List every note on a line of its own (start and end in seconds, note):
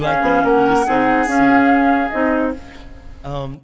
0.00 0.21 C#4
0.00 0.85 C#4
0.00 0.42 G#4
0.00 0.45 F5
0.21 0.42 B3
0.44 0.85 A#3
0.44 0.86 A#4
0.44 1.28 F#5
0.86 1.26 C4
0.86 1.27 D#4
0.86 2.52 G#4
1.26 2.10 C#4
1.26 2.09 F5
2.09 2.54 C4
2.09 2.53 D#4
2.09 2.51 D#5